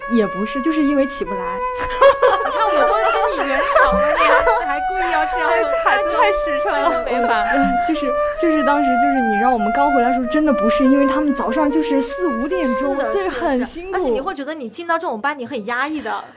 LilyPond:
\new Staff \with { instrumentName = "flute" } { \time 4/4 \tempo 4 = 144 cis''2. b'4~ | b'4 cis''4 d''4 e''8 d''8 | cis''4 d''4 e''4 fis''4~ | fis''4 e''4 d''2 |
e''4 f''2 d''4 | dis''4 f''4 g''4 f''4~ | f''8 dis''8 d''4 c''4 cis''8 c''8 | ais'4 cis''4 c''4 cis''4 | }